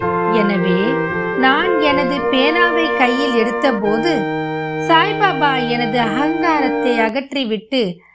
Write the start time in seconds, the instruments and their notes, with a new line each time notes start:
0.00 tuba F3, trombone F4, horn A4, trumpet C5
0.52 trombone G4, horn A#4
0.81 tuba E3
1.09 tuba F3, horn A4
1.32 tuba G3, horn A#4
1.61 tuba A3, trombone F4, horn C5
1.91 tuba F3
2.16 tuba A#3, horn A#4, trumpet D5
3.81 tuba D#3, trombone D#4, trumpet G5
6.02 tuba D#4
6.54 trombone A#3, tuba D4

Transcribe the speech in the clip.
எனவே நான் எனது பேனாவை கையில் எடுத்தபோது சாய்பாபா எனது அகங்காரத்தை அகற்றிவிட்டு